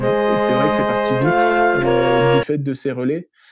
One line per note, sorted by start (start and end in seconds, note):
0.00 1.19 G#3
0.00 1.21 G#4
0.00 1.83 C5
0.00 1.23 D#5
1.19 1.80 A3
1.19 2.43 F4
1.19 1.84 F5
1.83 2.43 A#3
1.83 2.43 A#4
1.83 2.43 C#5